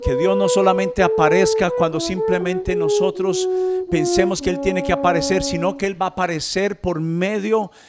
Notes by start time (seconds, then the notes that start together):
0.00 B4
0.97 A4
1.66 B4
1.92 E4
2.16 A4
2.39 F#4
2.64 G#4
3.14 F#4
3.87 F4
4.38 C#4